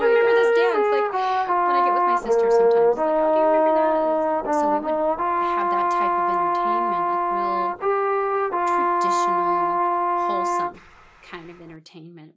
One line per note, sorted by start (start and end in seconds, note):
0.00 0.73 A#4
0.73 1.10 G#4
1.12 1.47 F#4
1.47 2.21 F4
2.25 2.96 A#3
2.96 4.44 D#4
4.45 4.81 D4
4.81 5.18 D#4
5.18 7.77 F4
7.81 8.52 G4
8.52 10.74 F4